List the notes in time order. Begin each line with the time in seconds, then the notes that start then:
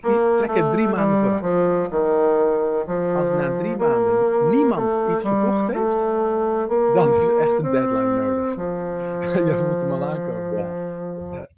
0.03 A#3
0.47 A3
0.95 G3
1.41 F3
1.90 D#3
2.87 F3
3.78 A#3
4.75 A3
5.23 G3
5.73 A3
6.68 A#3
7.62 C4
8.56 F3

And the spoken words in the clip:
trek het drie maanden vooruit. Als na drie maanden niemand iets gekocht heeft, dan is echt een deadline nodig. je voelt hem al aankomen. Ja. Uh,